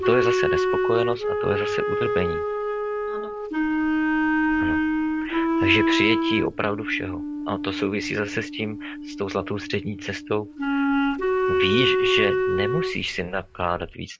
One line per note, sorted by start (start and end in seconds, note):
0.00 1.16 F#4
1.16 3.51 G#4
3.51 5.27 D#4
5.30 6.48 E4
6.48 10.58 D4
10.58 11.17 C#4
11.18 12.94 F#4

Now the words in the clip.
to je zase nespokojenost a to je zase utrpení. Ano. Ano. Takže přijetí opravdu všeho. A to souvisí zase s tím, s tou zlatou střední cestou. Víš, že nemusíš si nakládat víc,